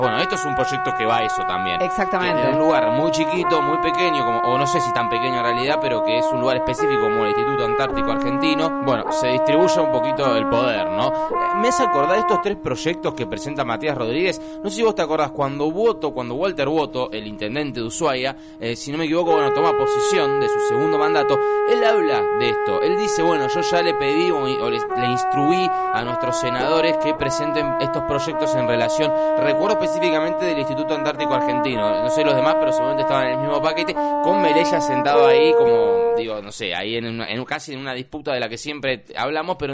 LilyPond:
\new Staff \with { instrumentName = "trombone" } { \time 4/4 \tempo 4 = 53 fis'2 dis'4 f'4~ | f'4 dis'4 gis'4 cis'4 | dis'4 cis'8 dis'8 f'4 dis'4~ | dis'1~ |
dis'4 gis'2.~ | gis'2 fis'4 e'8 dis'8 | e'4 dis'2~ dis'8 d'8 | dis'2 d'4 ais4 | }